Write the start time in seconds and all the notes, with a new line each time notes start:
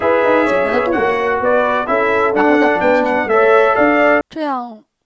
0.00 E4 G#4 B4 E5
0.24 D#4
0.44 C#4 C#5
0.72 B3
0.91 A#3 F#4 F#5
1.40 B3 B4 D5
1.86 C#4 E4 A4 E5
2.32 D4 F#5
2.80 B3 B4 G5
3.05 F#5
3.27 A3 A4 C#5 E5
3.75 D4 D5 F5